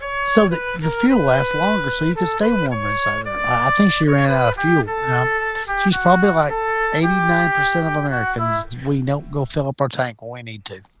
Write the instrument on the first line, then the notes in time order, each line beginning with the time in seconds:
oboe
0.00 C#5
0.50 B4
0.82 A#4
1.09 B4
2.15 A4
2.41 B4
2.71 C#5
3.25 D5
4.07 C#5
4.28 B4
4.56 G4
4.86 A4
5.67 G4
5.91 F#4
6.48 A4
7.02 G4
8.10 F#4
8.37 E4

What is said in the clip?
so that your fuel lasts longer so you can stay warmer inside there. I, I think she ran out of fuel. Um, she's probably like 89% of Americans. We don't go fill up our tank when we need to.